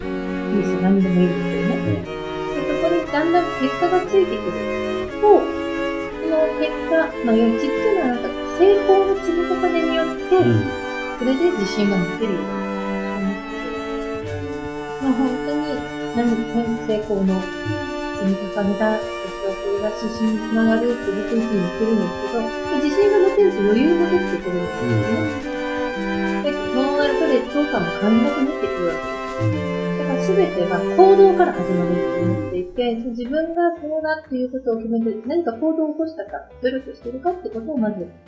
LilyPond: <<
  \new Staff \with { instrumentName = "violin" } { \time 4/4 \tempo 4 = 59 fis'4 cis''4 dis''4 e''4 | dis''4 cis''4 b'4 c''4 | d''4 e''4 g''4 fis''4 | e''2 fis''2~ |
fis''4 a''4 ais''2~ | ais''4 a''2 g''4 | fis''4 g''4 a''4 g''8 f''8 | e''4 d''2 c''4 | }
  \new Staff \with { instrumentName = "violin" } { \time 4/4 cis'4 gis'4 ais'8 c''8 cis''4 | c''4 gis'2 a'4 | g'2. fis'4 | b'4 a'2.~ |
a'4 d''2. | dis''2 d''8 c''8 b'4 | c''4 b'4 d''8 a'8 d''4 | c''2 b'4 g'4 | }
  \new Staff \with { instrumentName = "viola" } { \time 4/4 ais4 cis'4 fis'4 gis'4~ | gis'8 fis'8 e'4 d'4 e'4 | d'4 c'4 d'2~ | d'4 cis'4 d'2~ |
d'4 f'2. | g'2 fis'4 d'4 | a'4 d'8 e'8 fis'4 g'4~ | g'4 a'4 g'8 f'8 e'4 | }
  \new Staff \with { instrumentName = "cello" } { \time 4/4 fis4 f4 dis4 cis4 | gis,4 cis'4 b4 a4 | b4 c'4 b4 a4 | g4 a4 d2~ |
d4 d'4 ais2 | dis'8 d'8 c'4 d'4 g4 | a4 b8 g8 d'8 c'8 b4 | c'4 f4 g4 c4 | }
>>